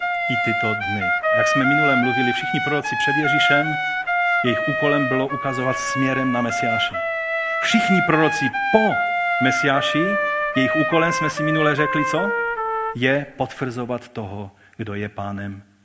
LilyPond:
\new Staff \with { instrumentName = "trumpet" } { \time 4/4 \tempo 4 = 148 f''2 g''8 f''8 dis''4 | f''4 g''4 fis''4 gis''4 | f''4 fis''4 f''4 dis''4~ | dis''4 cis''2. |
f''4 e''2 f''4 | gis''4 g''4 f''2 | d''2 dis''4 c''4 | d''4 c''4 ais'4 a'4 | }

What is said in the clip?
i tyto dny. A jak jsme minule mluvili, všichni proroci před Ježíšem, jejich úkolem bylo ukazovat směrem na Mesiáše. Všichni proroci po Mesiáši, jejich úkolem jsme si minule řekli, co? Je potvrzovat toho, kdo je pánem